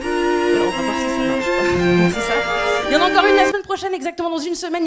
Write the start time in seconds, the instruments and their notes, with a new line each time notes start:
0.00 cello D4, viola F4, violin A#4 A#5
0.69 viola C4, cello E4, violin C5
1.39 cello F4, viola F4, violin A5
1.75 cello F3, violin G5
2.12 cello A#3, viola A#4, violin D5 F5
2.47 viola G#4
2.83 cello D#4, viola G4, violin G5
3.21 violin C5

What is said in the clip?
Voilà, on va voir si ça marche, quoi. c'est ça. Il y en a encore une la semaine prochaine, exactement dans une semaine.